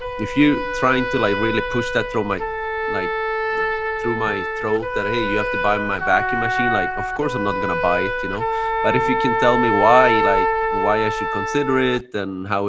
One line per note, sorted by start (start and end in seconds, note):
0.00 2.39 B4
2.39 4.79 A4
4.81 5.99 B4
5.99 7.19 F#4
7.21 8.38 B4
8.38 11.98 A4